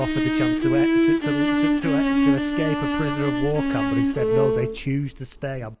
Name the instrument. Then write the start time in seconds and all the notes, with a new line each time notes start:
viola
0.00 D#4
0.61 E4
1.21 D4
1.82 C#4
2.36 D4
3.55 C#4
4.16 A3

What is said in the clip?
offered the chance to to to to, to, to escape a prisoner of war camp, but instead, no, they choose to stay and